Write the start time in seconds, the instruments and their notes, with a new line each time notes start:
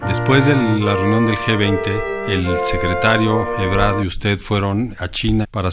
0.00 tuba A#2, trombone D4, horn F4, trumpet A#4
0.80 tuba A#3, trombone F4, horn A#4, trumpet D5
1.61 tuba A3, trombone G4, trumpet E5
2.04 tuba G3
2.42 tuba A3, trombone F4, horn C5, trumpet F5
3.22 tuba A#3, horn A#4, trumpet D5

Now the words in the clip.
Después de la reunión del G20, el secretario Ebrard y usted fueron a China para